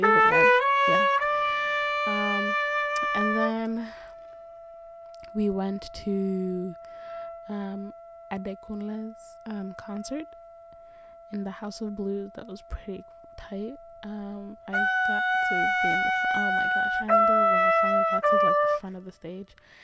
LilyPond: \new Staff \with { instrumentName = "trumpet" } { \time 4/4 \tempo 4 = 102 a'8 b'8 cis''4 d''2~ | d''2 e''2~ | e''1~ | e''1~ |
e''1~ | e''1~ | e''4 fis''2.~ | fis''4 e''2 d''4 | }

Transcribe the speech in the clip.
either way, yeah. Um, and then we went to um, Adekunle's um, concert in the House of Blues. That was pretty tight. Um, I got to be in the front. Oh my gosh! I remember when I finally got to like the front of the stage.